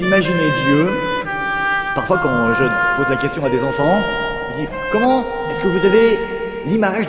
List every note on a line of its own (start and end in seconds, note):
0.01 0.22 D5
0.23 0.85 C5
0.85 1.24 B4
1.24 2.09 G4
2.11 3.39 F4
3.43 4.70 A#4
4.71 5.08 C5
5.08 6.78 A#4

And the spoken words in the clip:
imaginez Dieu, Parfois, quand je pose la question à des enfants, je dis Comment est-ce que vous avez l'image